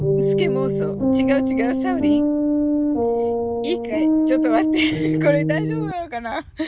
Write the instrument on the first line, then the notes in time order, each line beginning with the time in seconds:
tuba
0.00 G3
0.99 C4
2.00 D4
2.95 A#3
3.92 D#4
4.91 D#3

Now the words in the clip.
スケ妄想。違う違う、サウリンいいかい？ちょっと待って。これ大丈夫なのかな？